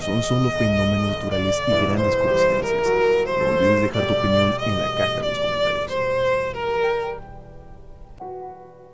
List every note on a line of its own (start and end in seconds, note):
0.00 1.30 D#5
1.30 1.96 D5
1.96 2.61 C5
2.61 3.25 A#4
3.25 3.90 C5
3.93 4.58 D5
4.58 5.22 D#5
5.22 5.87 D5
5.88 6.53 C5
6.53 7.18 A#4